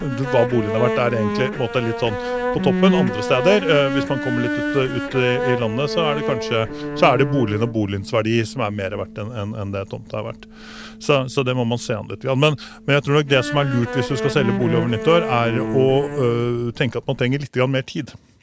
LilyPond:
\new Staff \with { instrumentName = "cello" } { \time 4/4 \tempo 4 = 117 cis'8 b8 a4 gis4 ais4 | b4 fis4 b4 cis'4 | d'4. cis'8 b4 a4~ | a4 d2 a4~ |
a1~ | a1~ | a2 d'8 cis'8 b8 a8 | g8 e8 a4 a,4 d4 | }